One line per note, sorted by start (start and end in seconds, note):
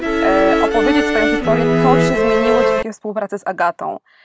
0.00 0.72 C#4
0.00 0.71 E4
0.00 1.44 A4
0.00 0.70 E5
0.70 1.40 D4
0.70 1.43 D4
0.70 1.41 F#5
1.40 2.14 E3
1.40 2.10 B3
1.40 2.14 G#4
1.40 2.83 E5
2.12 2.83 A3
2.12 2.83 C5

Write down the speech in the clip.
e, opowiedzieć swoją historię, co się zmieniło dzięki współpracy z Agatą.